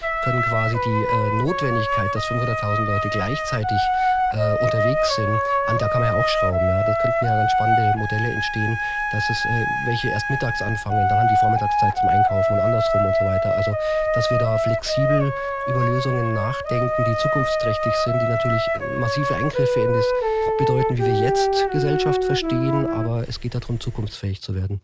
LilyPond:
\new Staff \with { instrumentName = "flute" } { \time 4/4 \tempo 4 = 83 e''4 b'4 cis''4 dis''4~ | dis''4 fis''4 dis''4 cis''4 | dis''4 e''4 fis''4 gis''4~ | gis''2. fis''4 |
gis''8 fis''8 e''2 dis''4 | e''8 dis''8 cis''2 dis''4~ | dis''4 e''4 cis''4 b'4 | a'4 g'4 fis'4 e'4 | }